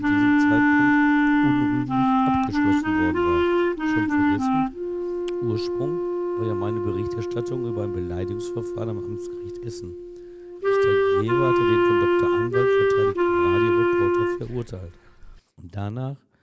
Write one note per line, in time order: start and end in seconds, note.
0.00 1.87 D4
1.87 2.49 C4
2.51 2.82 D4
2.82 3.12 D#4
3.12 3.75 F4
3.76 4.07 D#4
4.07 4.37 D4
4.37 4.68 C4
4.68 10.61 F4
10.62 11.24 G4
11.26 12.50 F4
12.50 13.13 G4
13.14 14.39 F4